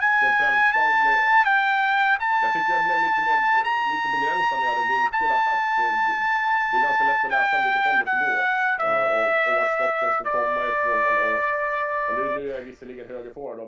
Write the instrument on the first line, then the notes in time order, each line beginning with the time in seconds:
trumpet
0.00 G#5
0.72 A5
1.45 G5
2.19 A5
3.64 A#5
5.12 A5
7.30 G5
8.05 F#5
8.78 E5
10.24 D5